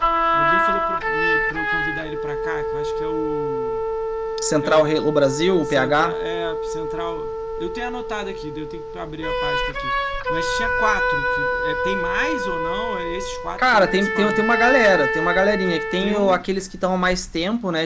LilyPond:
\new Staff \with { instrumentName = "oboe" } { \time 4/4 \tempo 4 = 117 e'2 a'4 gis'4 | a'1~ | a'1~ | a'1~ |
a'2 b'4 cis''4 | b'1~ | b'2. a'4~ | a'1 | }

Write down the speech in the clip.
Alguém falou pra, me, pra eu convidar ele pra cá, que eu acho que é o. Central é, Halo Brasil, o PH? É, Central. Eu tenho anotado aqui, eu tenho que abrir a pasta aqui. Mas tinha quatro. Que, é, tem mais ou não? Esses quatro? Cara, tem, tem, tem uma galera, tem uma galerinha. que Tem, tem um... aqueles que estão há mais tempo, né?